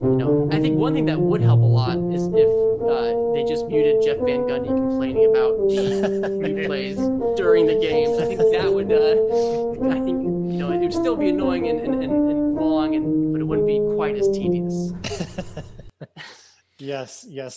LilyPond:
\new Staff \with { instrumentName = "tuba" } { \time 4/4 \tempo 4 = 129 c8 d8 dis4. f8 ais,4 | f4 a4 ais2 | a4 b4 c'4 a4 | g2. c'8 ais8 |
a4 ais4 a8 g8 a4 | ais4 c'4 f4 f'8 e'8 | d'8 c'8 ais8 c'8 d'4 dis'4 | dis4 gis4. g8 f4 | }